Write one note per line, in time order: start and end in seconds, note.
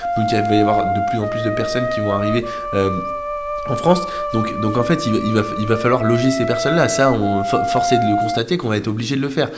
0.00 1.19 F5
1.19 2.39 D#5
2.41 5.97 D5
5.97 7.17 E5
7.19 8.38 F5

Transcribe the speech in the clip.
Donc il va y avoir de plus en plus de personnes qui vont arriver. Euh, en France. Donc, donc en fait, il va, il va, falloir loger ces personnes-là. Ça, on forcé de le constater qu'on va être obligé de le faire.